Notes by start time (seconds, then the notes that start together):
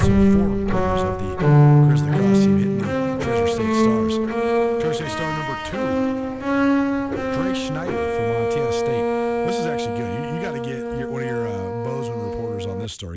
0.00 G3
0.71 F#3
1.41 D3
2.13 G3
2.85 C4
3.22 A#3
3.58 A3
4.30 A#3
5.02 D#4
5.72 C4
6.41 C#4
7.15 C4
7.89 A#3